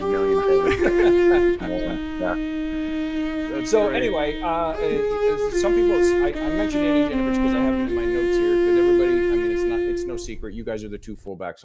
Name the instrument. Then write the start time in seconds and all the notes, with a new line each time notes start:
viola
0.00 G4
0.78 F4
1.60 D#4
4.73 G#4
5.52 F4
6.34 D#4
6.72 D4
7.11 C4
7.88 F4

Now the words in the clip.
million things. yeah. That's so great. anyway, uh, uh some people, I, I mentioned Andy Janovich because I have him in my notes here because everybody, I mean, it's not, it's no secret. You guys are the two fullbacks